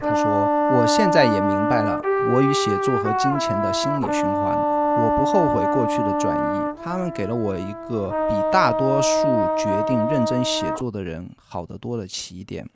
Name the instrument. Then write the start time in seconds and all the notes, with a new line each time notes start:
trombone
0.01 D4
2.03 G4
3.04 F#4
3.33 E4
4.06 D4
6.74 E4
8.09 D#4